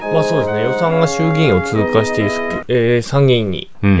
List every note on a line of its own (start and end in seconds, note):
0.00 0.88 G#3
0.00 0.87 D#4
0.00 0.89 C5
0.00 0.44 G#5
0.47 0.90 F#5
0.87 1.74 C#4
0.87 1.75 C#4
0.87 2.63 G#4
0.87 1.75 F5
1.75 2.62 B3
1.75 2.19 D#4
1.75 2.62 D#5
2.19 2.62 E4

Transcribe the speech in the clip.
まあそうですね、予算が衆議院を通過して、えー参議院に、うん。